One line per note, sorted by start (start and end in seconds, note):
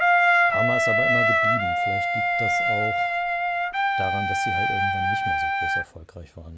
0.00 0.51 F5
0.51 1.58 E5
1.58 3.72 F5
3.73 5.85 G5